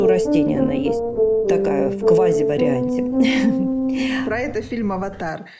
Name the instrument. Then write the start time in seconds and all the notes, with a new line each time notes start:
tuba
0.00 A3
0.24 D4
0.56 C4
0.85 A#3
1.15 A3
1.43 G3
2.01 A3
2.57 B3
3.12 C4